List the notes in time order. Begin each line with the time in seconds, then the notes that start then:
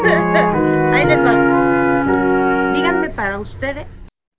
0.00 F3 G#3 G#4 C#5
0.50 D#3 F#4 B4
1.01 C#3 C#4 F4 A#4
1.53 B4
2.05 F#3 F#4 A#4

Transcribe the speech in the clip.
Ahí les va. Díganme para ustedes